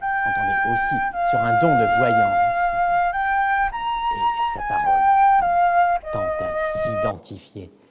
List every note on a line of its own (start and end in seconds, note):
0.00 1.12 G5
1.12 3.12 F5
3.12 3.69 G5
3.71 4.57 A#5
4.57 4.85 G#5
4.85 5.41 G5
5.41 5.98 F5
6.02 7.11 D#5